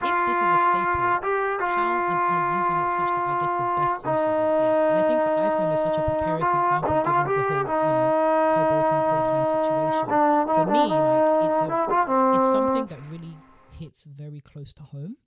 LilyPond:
\new Staff \with { instrumentName = "trombone" } { \time 4/4 \tempo 4 = 149 f'2. g'4 | f'1~ | f'2 dis'2~ | dis'1 |
f'4 dis'8 f'8 g'4 dis'4~ | dis'1~ | dis'4 d'4 dis'8 d'8 dis'4~ | dis'4 e'8 f'8 c'2 | }